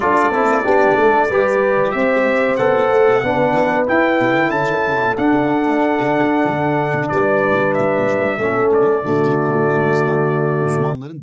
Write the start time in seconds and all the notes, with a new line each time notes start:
0.00 D4 F4 A4 D5
0.31 C4 E4
0.63 B3 D4 G4
0.94 A3 A4
1.29 G3 G4 B4
1.91 C4 C5 E5
2.56 B3 A4 F#5
2.90 A3
3.23 B3 D4 B4
3.87 E4 G5
4.50 C#4 A4 A5
5.17 D4 F#5
6.45 D3
7.08 G3 B4 D5
7.74 E5
8.37 A3 C#4 A4
8.73 D5
9.02 D3 A3 F#4